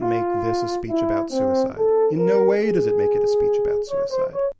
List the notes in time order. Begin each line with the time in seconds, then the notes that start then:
0.00 F4
0.88 E4
1.30 C4
1.76 A4
2.16 A#4
2.60 G#4
3.87 C#5
4.10 C5
4.32 C#5